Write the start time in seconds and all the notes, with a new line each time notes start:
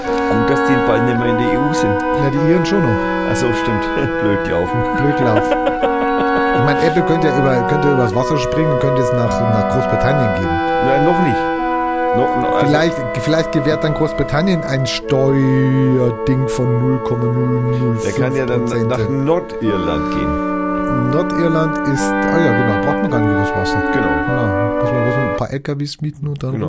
0.00 A#3 C#4 C#5 F#5
1.15 B3 D#4 B4
2.32 E3 E4 G#5
2.91 F#3
3.48 G#3
4.06 E3
4.62 B3 D#4 F#5
5.79 A#3 C#4 C#5
6.94 F#3 F#4 B4
7.51 A#4
8.11 B3 B4 D#5
9.24 G3 B3 E5
9.82 F#3
10.38 E3 E4 G5
11.55 B3 F#5
12.13 D#4
12.70 G#3 E4 E5
14.99 A3 A4 C#5
19.63 F#3 D4 D5
21.93 G3 G4 B4
23.09 D4 F#4 A4
23.67 C#4
24.24 B3 D5
24.83 G#4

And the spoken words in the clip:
Gut, dass die bald nicht mehr in der EU sind. Na, die Iren schon noch. Ach so, stimmt. Blöd gelaufen. Blödlauf. ich meine, Apple könnte ja über, könnte übers Wasser springen und könnte es nach, nach Großbritannien geben. Na, noch nicht. No, no, also, Vielleicht, vielleicht gewährt dann Großbritannien ein Steuerding von 0,005 Der kann ja dann nach Nordirland gehen. Nordirland ist, ah ja, genau, braucht man gar nicht übers Wasser. Genau. Genau. Muss man bloß ein paar LKWs mieten und dann Genau.